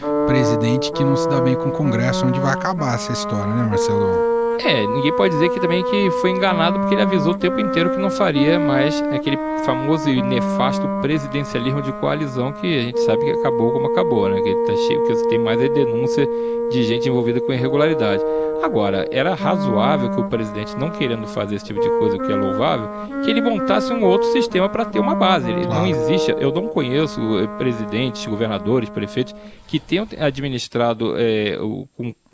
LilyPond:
\new Staff \with { instrumentName = "bassoon" } { \time 4/4 \tempo 4 = 65 d4 e4 fis4 gis4 | ais4 b2 g4 | c'4 d'4 dis'4 g4 | gis2 ais2~ |
ais2. dis4~ | dis4 g4 gis4. ais8 | c'8 gis8 cis'8 c'8 ais8 gis8 g8 f8 | dis4 gis2. | }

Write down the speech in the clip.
presidente que não se dá bem com o Congresso, onde vai acabar essa história, né, Marcelo? É, ninguém pode dizer que também que foi enganado porque ele avisou o tempo inteiro que não faria mais aquele famoso e nefasto presidencialismo de coalizão que a gente sabe que acabou como acabou, né? Que tá cheio, que tem mais é denúncia de gente envolvida com irregularidade. Agora, era razoável que o presidente, não querendo fazer esse tipo de coisa, o que é louvável, que ele montasse um outro sistema para ter uma base. Ele, claro. Não existe, eu não conheço eh, presidentes, governadores, prefeitos que tenham administrado é, o, com